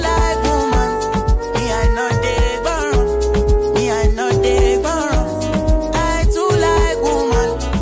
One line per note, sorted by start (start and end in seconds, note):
0.02 1.37 A4
1.37 2.75 A#4
2.76 4.14 G#4
4.15 4.84 G4
4.84 6.22 D#4
6.24 6.88 G#4
6.88 7.57 A#4